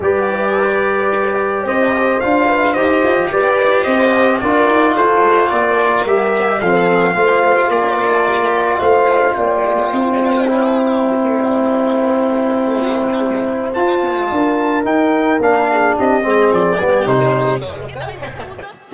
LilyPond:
<<
  \new Staff \with { instrumentName = "trumpet" } { \time 4/4 \tempo 4 = 109 d''2. dis''4 | f''4 dis''4 d''4 dis''4 | d''4 c''4 d''4 e''4 | f''2 d''2 |
f''4 g''2.~ | g''1~ | g''4 a''2 g''4 | f''4 dis''4 d''4 c''4 | }
  \new Staff \with { instrumentName = "horn" } { \time 4/4 b'2. c''4~ | c''8 b'8 c''4 b'4 c''4 | ais'4 a'4 ais'2 | a'4 c''4 ais'2 |
c''4 d''4 c''2~ | c''1~ | c''2 ais'2~ | ais'8 gis'8 g'8 gis'4 g'4. | }
  \new Staff \with { instrumentName = "trombone" } { \time 4/4 g'1 | f'4 g'2. | f'2. g'4 | c'4 f'2.~ |
f'2. e'4~ | e'1~ | e'4 f'2 dis'4 | d'4. c'4 b8 dis'4 | }
  \new Staff \with { instrumentName = "tuba" } { \time 4/4 g2. c'4 | d'4 dis'8 f'8 g'4 c'4 | d'8 dis'8 f'4 ais4 g4 | f4 a4 ais2 |
a4 ais4 c'2~ | c'1~ | c'4 f'4 d'4 dis'4 | ais4 c'8 gis8 f8 g8 c4 | }
>>